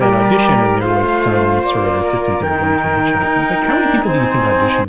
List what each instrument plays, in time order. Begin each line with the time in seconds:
0.00 cello G3, saxophone G4, flute A#4 D5
0.80 saxophone F4, flute C5 F5
0.86 cello A3
1.63 cello A#3, flute D5
2.02 flute A#4
2.40 cello D#3, saxophone D#4, flute G5
3.24 cello D#4
3.67 cello D4
4.02 cello C4, flute C5 G#5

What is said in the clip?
that audition and there was some sort of assistant there going through headshots. And I was like, how many people do you think audition